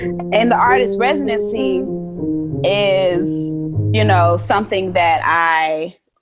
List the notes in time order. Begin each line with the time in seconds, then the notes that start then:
0.00 F3
0.66 G3
1.23 G#3
1.56 C4
1.86 F3
2.18 D#3
2.51 C#3
3.10 D#3
3.74 G#2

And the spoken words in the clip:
And the artist residency is, you know, something that I,